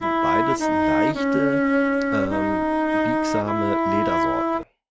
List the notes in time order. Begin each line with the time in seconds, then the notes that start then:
0.00 E4
0.59 D#4
1.14 C#4
2.30 D#4
3.46 E4